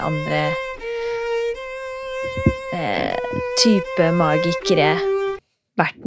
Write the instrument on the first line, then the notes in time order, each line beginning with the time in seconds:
violin
0.00 C5
0.79 A#4
1.54 C5
3.10 B4
3.84 C5
4.62 G4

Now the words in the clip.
andre eh, type magikere verdt